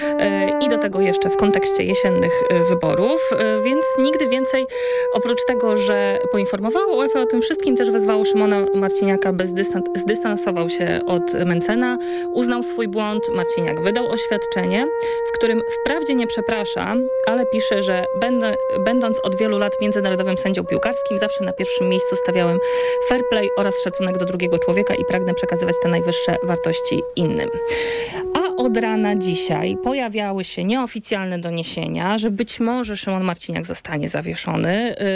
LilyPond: \new Staff \with { instrumentName = "horn" } { \time 4/4 \tempo 4 = 64 d'4 g'4 b'4 c''4~ | c''4 b'2 a'4 | g'2 f'2~ | f'2 ais'2~ |
ais'2 c''2~ | c''2 cis''4 b'4~ | b'4. cis''8 b'2~ | b'4 ais'4 fis'2 | }